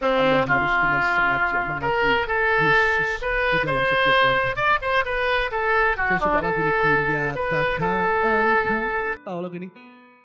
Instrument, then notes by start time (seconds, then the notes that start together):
oboe
0.01 C4
0.47 F4
1.81 A#4
2.27 A4
3.21 B4
3.66 C5
4.56 D5
4.81 C5
5.05 B4
5.51 A4
5.96 F#4
6.19 D4
6.41 A4
7.35 B4
7.80 A4